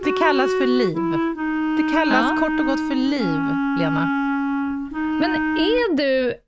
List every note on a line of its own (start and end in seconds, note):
0.00 0.90 F#4
0.92 1.34 E4
1.34 3.13 D#4
3.15 4.91 C#4
4.91 5.80 D#4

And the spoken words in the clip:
Det kallas för liv. Det kallas Ja. kort och gott för liv, Lena. Men är du...